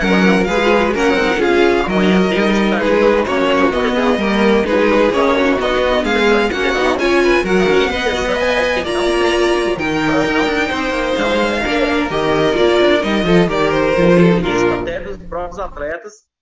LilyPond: <<
  \new Staff \with { instrumentName = "violin" } { \time 4/4 \tempo 4 = 129 fis''4 f''4 fis''4 f''4 | dis''2 b'4 cis''4 | dis''2 b'4 cis''4 | dis''4 f''4 fis''4 gis''4 |
fis''2 gis''4 ais''4~ | ais''4 g''2. | f''2 dis''4 d''4 | dis''4 d''8 c''4. ais'4 | }
  \new Staff \with { instrumentName = "violin" } { \time 4/4 ais'4 b'4 ais'4 gis'4 | ais'2 gis'4 fis'4~ | fis'8 gis'8 ais'4 gis'4. fis'8~ | fis'4 gis'4 fis'4 cis''8 b'8 |
ais'4 dis''2 d''4~ | d''4 ais'2 c''4~ | c''4 ais'2.~ | ais'8 a'8 ais'4. a'8 f'4 | }
  \new Staff \with { instrumentName = "viola" } { \time 4/4 cis'4 gis'4 cis'8 dis'8 f'4 | fis'4 dis'2 cis'4 | b4 ais4 dis'4 cis'4 | b2 cis'8 dis'8 f'4 |
fis'4 b'8 fis'16 b'4~ b'16 f'4~ | f'4 dis'2.~ | dis'4 d'4 g'4 f'4 | dis'8 f'8 g'4 f'8. dis'16 d'4 | }
  \new Staff \with { instrumentName = "cello" } { \time 4/4 fis4 gis4 ais8 c'8 cis'4 | fis4 g4 gis4 ais4 | b4 g4 gis4 ais4 | b4 gis4 ais8 b8 cis'4 |
fis8 cis'8 b2 ais4~ | ais4 dis4 dis'8 d'8 c'8 ais8 | gis4 ais4 dis4 ais8 d'8 | g8 f8 dis4 f4 ais,4 | }
>>